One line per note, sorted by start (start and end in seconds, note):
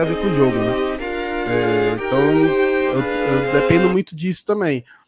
0.00 0.99 C4
0.00 0.98 D#4
0.00 0.49 G#4
0.00 0.98 D#5
0.49 0.98 G4
0.98 1.97 D4
0.98 1.98 F4
0.98 1.48 A#4
0.98 1.97 F5
1.49 1.97 G#4
1.97 2.95 D#4
1.97 2.95 G4
1.97 2.46 A#4
1.97 2.95 G5
2.46 2.95 C5
2.95 3.44 D4
2.95 3.94 G#4
2.95 3.45 B4
2.95 3.94 F5
3.45 3.94 C4
3.45 3.94 C5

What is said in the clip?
a ver com o jogo, né? É, então, eu, eu dependo muito disso também.